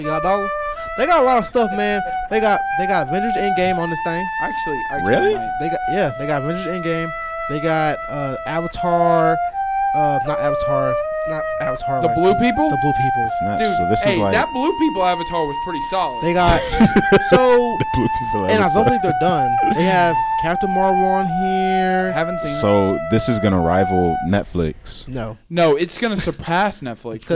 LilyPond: \new Staff \with { instrumentName = "flute" } { \time 4/4 \tempo 4 = 79 d''4 e''4 fis''4 g''4 | fis''4 a''4. g''8 fis''4 | e''2.~ e''8 f''8~ | f''8 g''4 d''4 dis''4 f''8~ |
f''8 g''4 f''4 ais''4.~ | ais''2 g''4 a''4~ | a''8 g''8 fis''8 g''8 a''4 g''4 | fis''4 e''2 fis''4 | }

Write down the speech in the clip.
You got a dollar? They got a lot of stuff, man. They got they got Avengers Endgame on this thing. Actually, actually Really? might. They got yeah, they got Avengers Endgame. They got uh Avatar, uh not Avatar, not Avatar. The like, blue people? The blue people. Snaps. Dude, so this hey, is like that blue people avatar was pretty solid. They got so, the blue people. and I don't think they're done. They have Captain Marvel on here. haven't seen it. So this is gonna rival Netflix. No, No, it's gonna surpass Netflix.